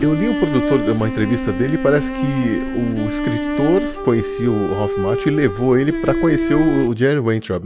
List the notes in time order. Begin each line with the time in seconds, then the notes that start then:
0.00 D4
1.00 C4
2.96 D4
3.94 G4
5.89 E4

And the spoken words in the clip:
Eu li um produtor, uma entrevista dele, e parece que o escritor conhecia o Ralph Macchio e levou ele para conhecer o, o Jerry Weintraub.